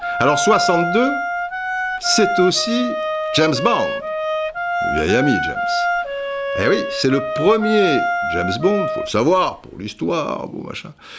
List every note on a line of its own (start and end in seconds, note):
0.00 1.49 F5
1.49 2.00 F#5
2.02 2.52 F5
2.53 3.53 D#5
3.53 4.01 C#5
4.01 4.51 D#5
4.53 5.04 F5
5.06 5.54 F#5
5.54 6.04 F5
6.04 7.05 C#5
7.08 7.58 D#5
7.59 8.59 F5
8.59 9.09 D#5